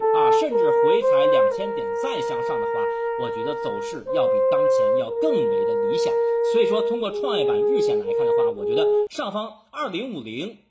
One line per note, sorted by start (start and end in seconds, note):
0.00 0.47 A4
0.50 1.00 A#4
1.00 1.51 C5
1.51 4.03 A#4
4.05 5.06 C5
5.07 7.08 A#4
7.09 8.04 G#4
8.04 8.54 A#4
8.56 9.07 G#4